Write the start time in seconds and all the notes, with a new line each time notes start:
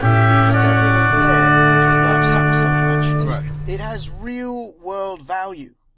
0.00 A2 C#4 G4 E5
0.52 F#4 D5
1.09 D3 A3